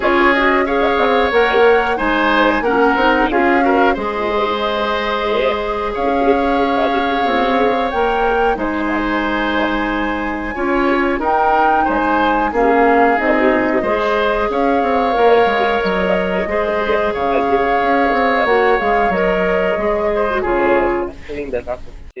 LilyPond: <<
  \new Staff \with { instrumentName = "flute" } { \time 4/4 \tempo 4 = 91 cis''8 dis''8 f''4 fis''4 gis''4 | fis''4 f''4 dis''2~ | dis''4 f''2. | g''4 gis''2.~ |
gis''4 g''4 gis''4 f''4 | dis''2 f''2 | dis''2 f''2 | fis''8 f''8 dis''2 cis''4 | }
  \new Staff \with { instrumentName = "oboe" } { \time 4/4 gis'4 cis''2 c''4 | ais'4 gis'8 ais'8 c''2~ | c''4 cis''2.~ | cis''4 c''2. |
cis''4 ais'4 c''4 gis'4~ | gis'4 c''4 cis''2~ | cis''4 c''4 cis''2~ | cis''2~ cis''8 c''8 gis'4 | }
  \new Staff \with { instrumentName = "clarinet" } { \time 4/4 f'8 fis'8 gis'4 ais'4 dis'4 | cis'8 dis'8 f'8 fis'8 gis'2~ | gis'1 | ais'4 dis'2. |
f'4 dis'2 cis'4 | dis'4 gis'2 ais'4~ | ais'4 gis'2. | fis'8 gis'8 ais'4 gis'8. fis'16 f'4 | }
  \new Staff \with { instrumentName = "bassoon" } { \time 4/4 cis'4. c'8 ais4 gis4 | ais8 c'8 cis'4 gis2~ | gis4 cis'2 c'4 | ais4 gis2. |
cis'4 dis'4 gis4 ais4 | c'4 gis4 cis'8 c'8 ais8 gis8 | fis4 gis4 cis4 cis'8 c'8 | ais8 gis8 fis4 gis4 cis4 | }
>>